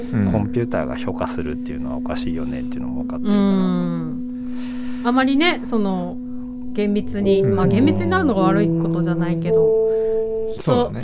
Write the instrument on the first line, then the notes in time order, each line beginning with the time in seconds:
tuba
0.00 B3
7.23 G3
7.80 F#3
8.35 E3
9.45 A3